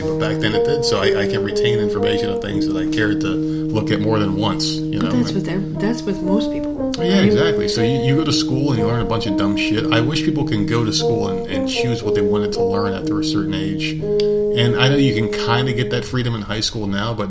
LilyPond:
\new Staff \with { instrumentName = "tuba" } { \time 4/4 \tempo 4 = 120 dis4 ais4 g4 gis4 | ais4 dis2.~ | dis2.~ dis8 dis'8~ | dis'8 d'4 c'8 ais8 gis4 ais8~ |
ais8 dis4 ais4 dis'4 dis8~ | dis2 ais4 c'8 ais8 | gis4 ais4 dis2 | gis1 | }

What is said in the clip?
But back then it did, so I, I can retain information of things that I cared to look at more than once. You know, that's And- with that's with most people. Yeah, right? exactly. So you, you go to school and you learn a bunch of dumb shit. I wish people can go to school and, and choose what they wanted to learn after a certain age. And I know you can kind of get that freedom in high school now, but